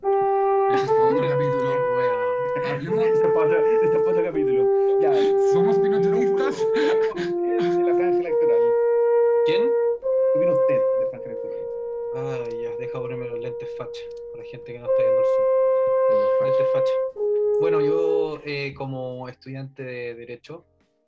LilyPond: \new Staff \with { instrumentName = "horn" } { \time 4/4 \tempo 4 = 105 g'4. a'8 b'2~ | b'4 a'2~ a'8 g'8~ | g'2.~ g'8 a'8~ | a'8 f'2 ais'4.~ |
ais'4. c''2 ais'8~ | ais'1~ | ais'2 c''2~ | c''2 gis'2 | }